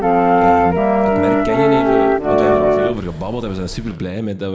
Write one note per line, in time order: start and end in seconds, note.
0.00 0.74 F3
0.00 0.73 C4
0.00 0.70 A4
0.00 0.73 F5
0.70 1.45 G3
0.70 1.09 A#3
0.70 1.43 A#4
0.70 2.20 E5
1.10 1.46 D4
1.45 2.16 A3
1.45 2.20 C#4
1.45 1.83 A4
1.84 2.20 G4
2.16 2.89 D3
2.16 2.95 A3
2.16 2.94 F#4
2.22 2.95 D5